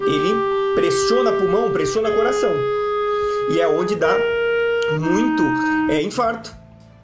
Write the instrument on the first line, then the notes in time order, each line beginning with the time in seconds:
clarinet
0.00 G4
2.00 G#4
3.99 A#4
5.00 D#4